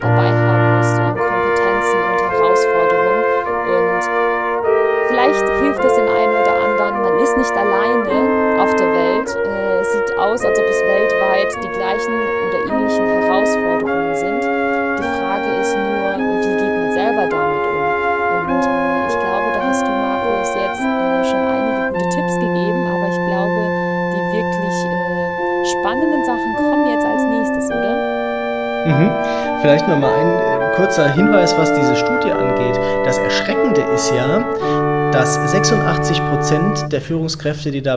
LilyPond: <<
  \new Staff \with { instrumentName = "trumpet" } { \time 4/4 \tempo 4 = 52 ais'4 d''4 c''4 d''4 | dis''4 f''4 d''4 c''4 | ais'4 dis''4 cis''4 dis''4 | f''4 g''4 gis''4 f''4 |
gis''4 g''2 a''4~ | a''1 | g''2 a''8 g''8 f''4 | e''2 d''2 | }
  \new Staff \with { instrumentName = "horn" } { \time 4/4 f'4 ais'4 c''4 ais'4~ | ais'4 c''4 ais'4 a'4 | ais'4 c''4 ais'4 gis'4~ | gis'4 ais'4 gis'2 |
cis''2 c''2~ | c''2. d''4~ | d''2 cis''4 a'4 | b'4 a'2. | }
  \new Staff \with { instrumentName = "trombone" } { \time 4/4 d'4 f'2. | g'4 f'2 dis'4 | f'2. dis'4 | cis'2 dis'4 f'4~ |
f'2 e'4 f'4~ | f'1~ | f'4 e'8 d'8 e'4 d'4~ | d'4 cis'4 fis'2 | }
  \new Staff \with { instrumentName = "tuba" } { \time 4/4 ais,4 ais4 a4 ais4 | a8 g8 a4 ais4 c'4 | cis'4 a4 ais4 c'4 | cis'4 ais4 c'4 cis'4 |
c'8 ais8 c'8 ais8 c'4 f4~ | f2 f'8 e'8 d'8 c'8 | ais2 a4 d'4 | g4 a4 d2 | }
>>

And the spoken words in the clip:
dabei haben muss so an Kompetenzen und Herausforderungen. Und Vielleicht hilft es den einen oder anderen. Man ist nicht alleine auf der Welt. Äh, es sieht aus, als ob es weltweit die gleichen oder ähnlichen Herausforderungen sind. Die Frage ist nur, wie geht man selber damit um? Und äh, ich glaube, da hast du, Markus, jetzt äh, schon einige gute Tipps gegeben, aber ich glaube, die wirklich ähm, spannenden Sachen kommen jetzt als nächstes, oder? Mhm. Vielleicht noch mal ein äh, kurzer Hinweis, was diese Studie angeht. Das Erschreckende ist ja, dass 86 Prozent der Führungskräfte, die da